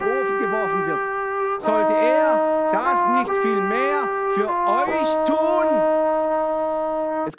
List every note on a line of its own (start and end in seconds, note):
0.00 1.60 G4
1.63 2.83 D#4
2.83 3.24 F4
3.27 4.47 G4
4.47 4.88 F4
4.89 7.30 D#4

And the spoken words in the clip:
Ofen geworfen wird, sollte er das nicht viel mehr für euch tun? Jetzt